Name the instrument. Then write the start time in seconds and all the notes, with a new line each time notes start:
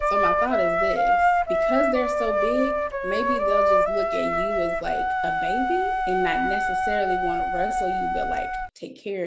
flute
0.00 D5
0.49 E5
0.96 F5
1.46 E5
1.93 D5
2.91 C#5
3.38 D5
3.85 E5
4.83 F#5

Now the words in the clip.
So my thought is this: because they're so big, maybe they'll just look at you as like a baby and not necessarily want to wrestle you, but like take care